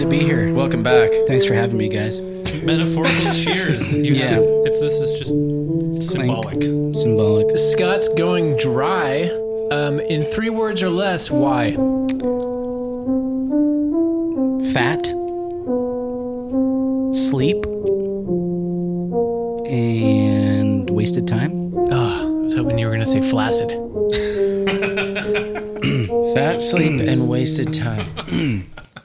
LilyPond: \new Staff \with { instrumentName = "tuba" } { \time 4/4 \tempo 4 = 69 e4 a8 g8 fis4 e4 | fis8 d8 a4 d8 e8 fis8 d8 | a1~ | a4 d'8 c'8 b4 c'8 d'8 |
e'8 c'8 f'4 b4 c'4 | gis8 g8 f4 ais4 c'4 | f4 f'8 dis'8 cis'8 c'8 ais8 gis8 | g4 gis4 ais4 dis4 | }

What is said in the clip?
to be here. Welcome back. Thanks for having me, guys. Metaphorical cheers. You Yeah. have, it's this is just it's symbolic. Symbolic. Scott's going dry. Um, in three words or less, why? Fat. Sleep. And wasted time. I was hoping you were going to say flaccid. Fat, sleep, and wasted time.